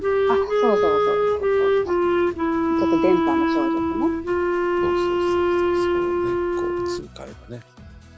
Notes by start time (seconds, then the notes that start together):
0.00 G4
0.46 G#4
1.39 G4
1.85 F4
2.36 E4
4.24 F4